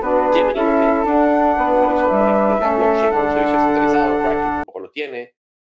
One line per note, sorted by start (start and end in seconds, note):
0.00 0.52 B3
0.00 0.52 D4
0.00 0.28 F#4
0.00 0.53 B4
0.29 0.55 G#4
0.53 1.05 C#4
0.53 1.05 E4
0.53 1.57 A4
0.53 1.05 E5
1.05 1.56 D4
1.05 2.59 D4
1.05 2.08 F#5
1.57 2.09 B3
1.57 2.60 B4
2.08 2.59 G3
2.08 3.11 E5
2.59 3.11 A3
2.59 3.10 C#4
2.59 4.64 A4
3.10 4.64 D3
3.10 4.64 D4
3.10 4.64 F#5